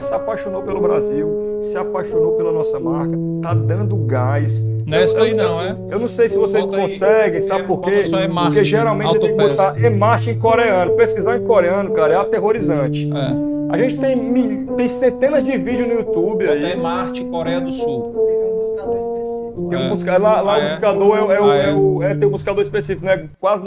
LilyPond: \new Staff \with { instrumentName = "tuba" } { \time 4/4 \tempo 4 = 86 cis'4 gis2 a4 | e4 a,2 a4 | fis4 g4 a8 g8 fis8 e8 | d4 a4 a,4 b8 a8 |
g4 a4 d4 d'4 | c'4 b4 c'8 b8 a4 | b4 c'8 ais8 a4 ais4 | f4 fis4 g4 d4 | }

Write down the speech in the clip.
se apaixonou pelo Brasil, se apaixonou pela nossa marca, tá dando gás. Não é eu- não, é? Eu não sei se vocês Bota aí. conseguem, sabe É, por quê? só Emart, Porque geralmente tem que botar Emart em coreano. Pesquisar em coreano, cara, é aterrorizante. É. A gente tem, mi- tem centenas de vídeos no YouTube Bota aí. Marte, Coreia do Sul. Porque tem um buscador específico. Tem um É. busca... Lá, lá Ah, o é? buscador é, o- é o- Ah, é é? o- é, tem um buscador específico, né? Quase